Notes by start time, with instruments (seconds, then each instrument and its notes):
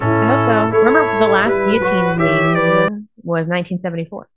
0.00 tuba A2, trombone C#4, horn E4, trumpet A4
0.69 tuba A3, trombone E4, horn A4, trumpet C#5
1.44 tuba G3, horn B4, trumpet B4
1.79 tuba F#3, trombone F#4
2.16 tuba E3, trombone G4, horn C#5, trumpet E5
2.54 horn B4, trumpet D5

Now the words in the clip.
I hope so. Remember, the last guillotining was 1974.